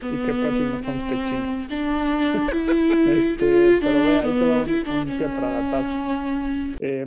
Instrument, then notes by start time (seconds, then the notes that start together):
viola
0.02 B3
0.83 C4
1.70 D4
2.51 E4
3.39 F4
3.81 D4
4.22 B3
4.66 E4
4.84 D4
5.06 C#4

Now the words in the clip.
y que Patrick Mahomes te chinga. este, pero ve, ahí te va un, un pietradatazo. Eh,